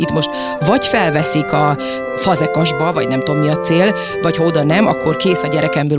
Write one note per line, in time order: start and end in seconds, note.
0.00 0.31 D4
0.00 0.59 F4
0.00 1.16 D5
0.00 0.59 A5
0.31 0.57 C4
0.57 0.86 B3
0.57 2.33 G4
0.57 1.17 G5
0.89 1.19 A3
1.16 1.75 G3
1.16 1.45 C5
1.16 1.75 F5
1.45 1.74 B4
1.75 2.04 C4
1.75 2.64 C5
1.75 2.35 E5
2.04 2.33 B3
2.33 2.93 A3
2.33 2.91 F4
2.33 2.94 F5
2.64 2.92 B4
2.91 3.51 G3
2.91 3.50 G4
2.91 4.09 C5
2.91 3.50 E5
3.50 4.09 F3
3.50 4.06 A4
3.50 4.66 D5
4.06 4.67 G3
4.06 5.22 G4
4.06 4.68 B4
4.67 4.96 C4
4.67 5.83 C5
4.67 5.26 E5
4.96 5.24 B3
5.24 5.82 A3
5.24 5.83 C4
5.24 5.83 F5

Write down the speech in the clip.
itt most vagy felveszik a fazekasba, vagy nem tudom mi a cél, vagy ha oda nem, akkor kész a gyerekemből